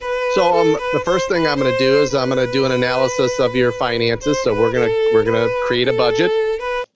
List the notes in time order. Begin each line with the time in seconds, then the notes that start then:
0.00 B4
0.52 A4
0.78 B4
1.05 C5
1.34 B4
1.56 C5
2.09 B4
4.21 C5
4.49 B4
4.74 A4
5.25 B4
5.83 A4
6.59 B4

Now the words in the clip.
So um, the first thing I'm going to do is I'm going to do an analysis of your finances. So we're going to we're going to create a budget.